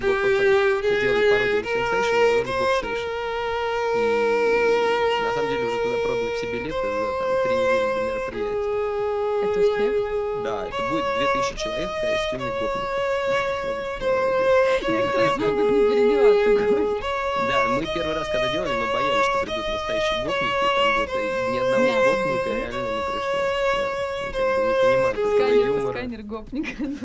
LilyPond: \new Staff \with { instrumentName = "violin" } { \time 4/4 \tempo 4 = 74 g'4 gis'4 ais'4 c''8 ais'8~ | ais'1~ | ais'16 c''2 gis'4.~ gis'16~ | gis'4~ gis'16 cis''4 dis''4 cis''8.~ |
cis''4~ cis''16 c''4 cis''8. gis'4~ | gis'4 cis''4 dis''4 cis''4 | dis''4 cis''4 c''2 | cis''2 c''4 gis'4 | }